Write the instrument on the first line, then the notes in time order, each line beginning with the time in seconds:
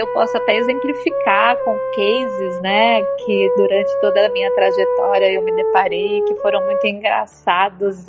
horn
0.02 B4
1.07 C#5
1.59 C5
2.66 C#5
3.20 B4
3.72 C#5
4.25 B4
5.30 A4
5.85 G#4
6.37 C#5